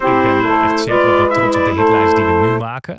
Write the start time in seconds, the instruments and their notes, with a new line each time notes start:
0.00 bassoon C4, clarinet E4, saxophone G4, trumpet C5
0.42 bassoon A3, saxophone A4
0.87 bassoon G#3, clarinet F4, saxophone B4, trumpet D5
1.30 clarinet E4, trumpet E5
1.53 trumpet D5
1.74 bassoon A3, saxophone A4, trumpet C5